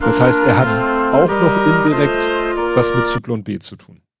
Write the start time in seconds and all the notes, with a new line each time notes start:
0.00 A#3 D4 F4 A#4
0.63 A3 C4 C5
1.26 G3 G4 A#4 D#5
1.90 A3 F4 C5
2.55 A#3 A#4 D5